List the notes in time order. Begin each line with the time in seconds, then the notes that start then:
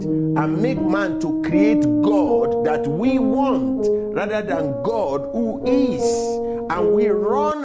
0.00 D#3
0.76 D#4
1.50 D4
2.26 A#3
3.03 C4
3.76 G#3
4.49 C#4
5.64 B3
5.98 A#3
6.76 G#3